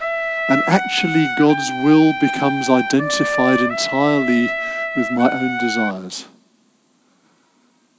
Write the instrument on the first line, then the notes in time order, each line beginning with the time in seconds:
trumpet
0.00 E5
0.71 F#5
1.48 G5
2.98 D5
3.70 E5
5.19 F#5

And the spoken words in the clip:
And actually, God's will becomes identified entirely with my own desires.